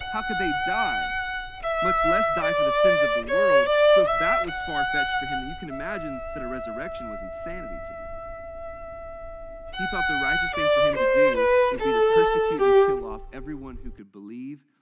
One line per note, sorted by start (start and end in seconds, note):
0.00 1.62 F#5
1.62 2.41 E5
2.41 3.22 D5
3.27 3.66 C#5
3.66 4.06 D5
4.06 4.46 E5
4.47 5.69 F#5
5.69 9.73 E5
9.73 10.53 F#5
10.53 10.93 D5
10.95 11.34 C5
11.34 11.75 B4
11.79 12.58 A4
12.58 12.98 G4